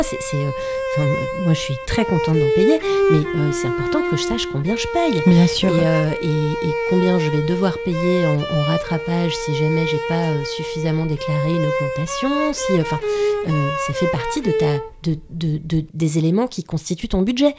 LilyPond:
\new Staff \with { instrumentName = "violin" } { \time 4/4 \tempo 4 = 129 c''1 | ais'4 a'4 g'4 f'4~ | f'2 ais'2 | c''4 ais'2.~ |
ais'4 c''4 d''4 ais'4~ | ais'1 | c''2 cis''4 c''8 ais'8 | gis'4 cis''4 c''8 ais'8 a'4 | }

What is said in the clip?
C'est, enfin, moi, je suis très contente d'en payer, mais c'est important que je sache combien je paye. Bien sûr. Et, et, combien je vais devoir payer en, en rattrapage si jamais j'ai pas suffisamment déclaré une augmentation. Si, enfin, ça fait partie de ta de, des éléments qui constituent ton budget.